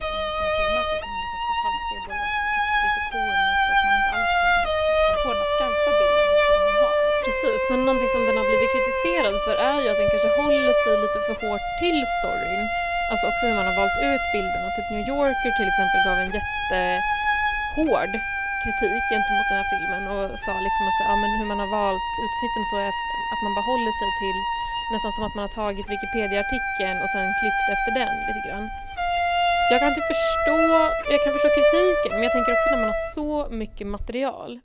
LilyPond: \new Staff \with { instrumentName = "violin" } { \time 4/4 \tempo 4 = 58 dis''4 ais''4 gis''4 g''4 | f''8 dis''8 d''2 c''4~ | c''4 d''2 f''4~ | f''2~ f''8. g''4 gis''16~ |
gis''4~ gis''16 g''2~ g''8 a''16~ | a''8. ais''2.~ ais''16~ | ais''4 g''2. | f''4 e''4 d''4 e''4 | }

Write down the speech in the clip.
från, som är filmat liksom under 60-talet, att det borde vara så pixligt och kornigt och att man inte alls kan, kan få den här skarpa bilden som filmen har. Precis, men någonting som den har blivit kritiserad för är ju att den kanske håller sig lite för hårt till storyn. Alltså också hur man har valt ut bilderna. Typ New Yorker till exempel gav en jätte hård kritik gentemot den här filmen och sa liksom att ja, men hur man har valt utsnitten så är att man bara håller sig till nästan som att man har tagit Wikipedia-artikeln och sen klippt efter den lite grann. Jag kan inte förstå, jag kan förstå kritiken men jag tänker också när man har så mycket material,